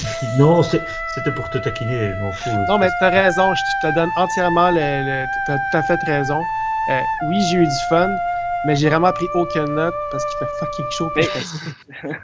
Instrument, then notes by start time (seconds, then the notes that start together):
flute
0.03 E5
2.40 F5
3.19 G5
3.97 A5
4.79 G5
6.39 A5
7.19 F5
8.82 D5